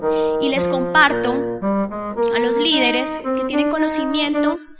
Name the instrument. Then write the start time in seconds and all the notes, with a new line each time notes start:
bassoon
0.00 D#3
0.54 F3
1.06 A#2
1.61 G3
1.90 G#3
2.14 A#3
2.70 D#4
3.23 C4
3.52 D4
3.75 D#4
4.33 D4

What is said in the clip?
Y les comparto a los líderes que tienen conocimiento,